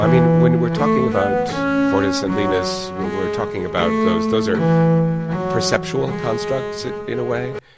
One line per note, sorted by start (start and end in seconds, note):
0.00 0.76 E3
0.76 1.12 A3
1.12 1.50 B3
1.51 2.27 C#4
2.27 3.02 F#3
3.02 3.78 G#3
3.80 4.56 A3
4.58 5.32 E3
5.32 6.08 F#3
6.09 7.59 G#3